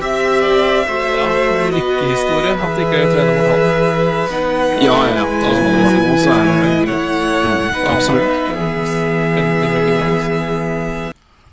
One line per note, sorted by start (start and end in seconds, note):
0.00 0.86 C4
0.00 0.86 G4
0.00 1.71 E5
0.00 0.40 E5
0.40 0.83 D5
0.87 1.73 A3
0.87 2.58 F#4
0.87 1.71 C5
1.71 2.59 B3
1.71 6.43 B4
1.71 2.56 D#5
2.58 4.28 E3
2.58 4.29 G#4
2.58 4.29 E5
4.28 4.71 B3
4.28 5.15 D#4
4.28 5.14 F#5
4.74 5.14 A3
5.14 5.57 G#3
5.14 7.71 E4
5.14 6.85 G#5
5.61 6.01 F#3
6.01 6.87 E3
6.45 6.64 C#5
6.64 6.85 D#5
6.85 7.73 A3
6.85 7.71 C#5
6.85 8.14 F#5
7.71 8.57 B3
7.71 8.57 D#4
7.71 8.54 B4
8.14 11.12 E5
8.54 11.12 E3
8.54 11.12 B3
8.54 11.11 G#4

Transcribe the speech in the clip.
Ja, en lykkehistorie at de ikke tredde bort han. Ja, ja, ja. Sånn som det har vært nå, så er eh, det mørkere ut. mm, For han har vært eh, veldig, veldig bra, altså.